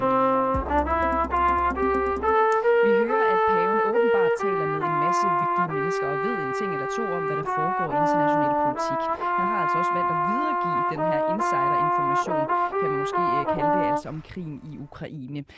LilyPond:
\new Staff \with { instrumentName = "trombone" } { \time 4/4 \tempo 4 = 137 c'4. d'8 e'4 f'4 | g'4 a'4 ais'4 a'4~ | a'4 ais'4 g'4 f'4~ | f'4 g'2.~ |
g'4 fis'4 d'2 | e'4 f'2.~ | f'4 dis'4 f'2 | dis'8 f'8 g'4 f'8. dis'16 d'4 | }